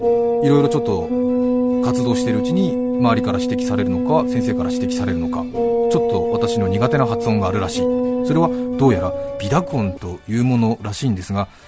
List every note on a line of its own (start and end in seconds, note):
0.00 1.08 A#3
1.08 5.53 B3
5.54 7.74 A#3
7.74 8.85 B3
8.85 9.96 C#4